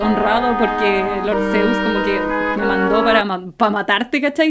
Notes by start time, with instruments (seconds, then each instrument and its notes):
0.00 bassoon G#2, clarinet B3, oboe D#4, flute G#4
0.65 bassoon G#3
1.29 bassoon G3, clarinet D#4, oboe A#4, flute A#4
1.93 bassoon G#3, flute B4
2.28 oboe G#4
2.56 bassoon A#3, clarinet C#4, oboe F#4, flute C#5
2.91 oboe E4